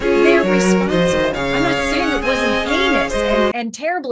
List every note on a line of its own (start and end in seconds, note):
0.00 0.43 C#4
0.00 0.44 F4
0.00 0.44 G#4
0.00 0.87 C#5
0.43 0.87 F#3
0.43 1.33 F#4
0.43 0.89 A#4
0.87 1.10 F3
0.87 1.33 C5
0.87 1.31 D#5
1.10 1.32 D#3
1.33 1.77 C#3
1.33 3.32 G#4
1.33 2.22 C#5
1.33 2.00 F5
1.77 2.22 C#4
2.01 2.22 F#5
2.22 2.65 C4
2.22 2.67 D#5
2.22 2.65 G#5
2.65 3.09 C#4
2.65 3.08 C#5
2.65 3.10 F5
3.08 3.52 G#3
3.08 3.52 C5
3.08 3.52 D#5
3.32 3.52 F#4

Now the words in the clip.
They're responsible. I'm not saying it wasn't heinous and, and terrible.